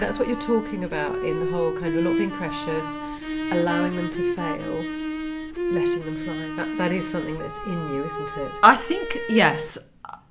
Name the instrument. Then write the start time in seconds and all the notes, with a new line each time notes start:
viola
0.00 D4
0.91 F#4
1.83 E4
2.28 D4
3.21 D#4
3.67 D4
3.91 D#4
4.14 F4
4.37 D4
4.59 D#4
5.56 F4
6.00 D#4
7.37 G#4
8.77 A#4